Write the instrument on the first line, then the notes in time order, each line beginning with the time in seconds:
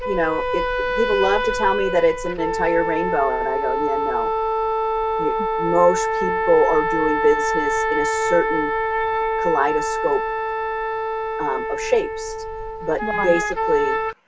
oboe
0.00 B4
2.37 A4
12.97 G#4
13.55 A4